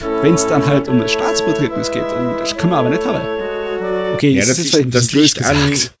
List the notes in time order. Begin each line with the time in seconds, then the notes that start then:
0.00 A2 C#4 E4 A4
0.85 A3 E4 A4 C#5
1.68 G#3 B4 E5
2.55 A3 A4 C#5
3.38 G#3 F#4
3.79 F#3 D5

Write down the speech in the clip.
wenn es dann halt um das Staatsbeträgnis geht, oh, das können wir aber nicht haben. Okay, ja, das, das, liegt, das liegt an.